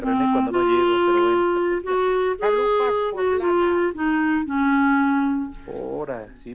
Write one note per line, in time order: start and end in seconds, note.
0.00 0.50 C4
0.50 1.81 F4
1.83 2.35 F#4
2.38 3.14 G#4
3.14 3.40 F#4
3.40 3.92 F4
3.94 4.45 D#4
4.45 5.50 C#4